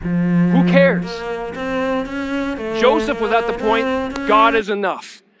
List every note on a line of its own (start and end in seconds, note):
0.03 1.03 F3
1.03 1.54 A#3
1.55 2.06 C4
2.06 2.57 C#4
2.57 3.08 A3
3.08 3.59 A#3
3.59 4.10 C4
4.10 4.62 C#4